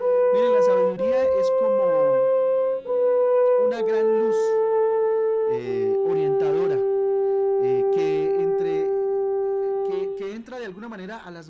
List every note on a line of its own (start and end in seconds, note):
0.00 0.94 B4
0.97 2.84 C5
2.85 3.75 B4
3.75 5.63 A4
5.63 10.32 G4